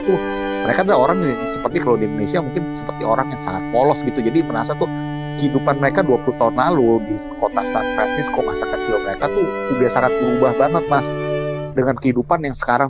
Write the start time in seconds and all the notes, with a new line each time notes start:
0.00 G3 D4 B4 G5
0.84 A3 C#4 A4 E5
1.69 D3 D4 F#5
5.89 D4
6.74 C#4
7.52 B3 B4 G5
8.35 A3 F#4 F#5
9.19 G3 B4 E5
10.03 A3 C#4 A4
10.87 D3 F#4 D5